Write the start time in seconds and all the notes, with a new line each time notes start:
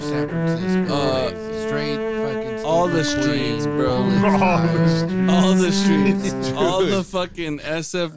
0.00 D3
0.31 E3
0.59 F#3
0.87 D3
1.16 A3
2.84 D4
3.36 D3
3.95 G3
4.51 E3
5.07 F#3
5.65 G3
6.19 C3